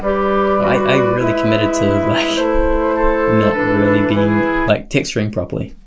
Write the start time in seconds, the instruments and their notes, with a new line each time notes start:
0.00 bassoon G3, clarinet G4, oboe B4, flute D5
0.61 clarinet F#4
1.16 bassoon G#3, clarinet E4, flute E5
2.36 bassoon A3, flute C5
2.95 oboe A4
3.53 bassoon E3, clarinet D4, flute B4
4.14 clarinet E4, oboe G#4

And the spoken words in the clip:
I I really committed to like not really being like texturing properly.